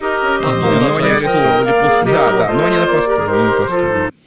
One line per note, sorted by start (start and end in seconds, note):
0.00 0.21 D#4
0.00 0.81 G4
0.00 0.39 A#4
0.00 1.20 D#5
0.21 0.42 C#4
0.39 0.61 C4
0.39 1.01 C5
0.61 0.82 A#3
0.81 1.00 G#3
0.81 1.22 G#4
1.00 1.20 G3
1.00 1.22 D5
1.22 1.44 F3
1.22 1.84 A#4
1.22 1.65 D#5
1.22 1.63 G5
1.46 1.66 D#3
1.64 2.07 A#3
1.64 2.04 D5
1.64 2.04 F5
1.84 2.03 G#4
2.03 2.46 D#3
2.03 2.44 G4
2.03 2.45 A#4
2.03 2.86 D#5
2.46 2.87 A3
2.46 3.06 F4
2.46 3.08 C5
2.86 3.25 A#3
2.86 3.27 D5
3.06 3.16 G4
3.06 3.70 A#4
3.17 3.27 G#4
3.25 3.66 D#3
3.25 3.70 G4
3.25 4.09 C5
3.67 4.08 F3
3.67 3.89 F4
3.67 4.10 A4
3.89 4.10 D#4